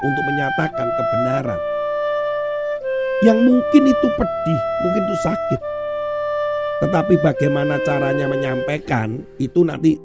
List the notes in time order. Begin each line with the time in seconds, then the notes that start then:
0.00 G5
0.71 E5
1.43 D5
2.80 C5
3.49 D5
4.19 E5
5.60 D5
7.33 C5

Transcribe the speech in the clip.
untuk menyatakan kebenaran yang mungkin itu pedih, mungkin itu sakit. Tetapi bagaimana caranya menyampaikan itu nanti